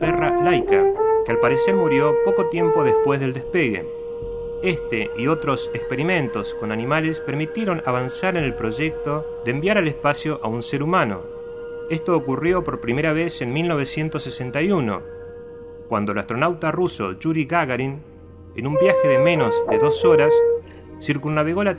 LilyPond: \new Staff \with { instrumentName = "horn" } { \time 4/4 \tempo 4 = 93 f'4 g'8 a'8 ais'2 | a'4 ais'2.~ | ais'1~ | ais'1~ |
ais'1~ | ais'1~ | ais'1~ | ais'4 c''4 ais'8 a'8 ais'4 | }